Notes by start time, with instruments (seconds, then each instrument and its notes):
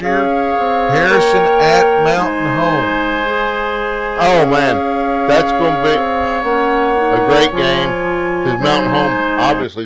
0.00 bassoon C#4, clarinet G#4, oboe C#5, flute F5
0.58 bassoon C4
1.08 bassoon A#3, clarinet A#4, flute G5
2.14 bassoon G#3, clarinet D#4, oboe C5, flute G#5
3.25 clarinet G#4
4.29 bassoon C#4, oboe C#5, flute F5
5.92 bassoon C4
6.43 bassoon A#3, clarinet C#4, flute F#5
6.96 clarinet D#4
7.51 bassoon F3, clarinet F4, flute G#5
8.58 bassoon F#3, clarinet D#4, oboe C5
9.12 bassoon G#3